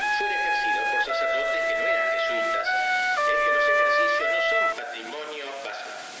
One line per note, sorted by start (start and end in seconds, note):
0.00 1.05 G#5
1.07 2.65 E5
2.65 3.16 F#5
3.16 4.20 D5
4.20 4.72 E5